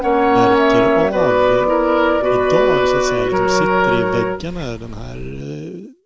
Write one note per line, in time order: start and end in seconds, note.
0.00 1.10 A#3
0.00 1.09 C#4
0.00 1.11 C#5
0.00 0.55 F#5
0.57 1.12 E5
1.10 2.19 B3
1.10 1.66 F#4
1.10 1.66 B4
1.10 3.29 D5
1.66 2.20 E4
1.66 2.23 A#4
2.19 3.28 B2
2.19 4.39 F#4
2.19 3.32 B4
3.29 4.39 F#3
3.29 4.41 A#4
3.29 4.38 C#5